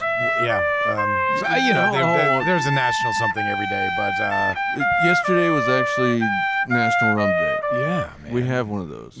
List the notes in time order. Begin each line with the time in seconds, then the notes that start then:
0.00 E5
0.48 D5
0.97 C5
1.44 G5
1.95 E5
2.40 A5
3.35 G5
4.31 A5
4.55 G5
4.79 F5
5.23 D5
6.19 G5
6.69 F5
7.16 D#5
7.62 D5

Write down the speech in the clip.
you- yeah, um, so, uh, you know, there, Oh, there- oh, there's a national something every day, but uh, Uh, yesterday was actually National Rum Day. yeah, man, We have one of those.